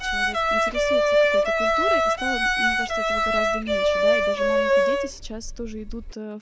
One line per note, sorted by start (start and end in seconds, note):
0.00 0.34 F#5
0.34 0.70 E5
0.74 1.45 D5
1.45 2.17 E5
2.17 2.88 F#5
2.88 3.62 E5
3.67 4.37 D5
4.37 5.10 C#5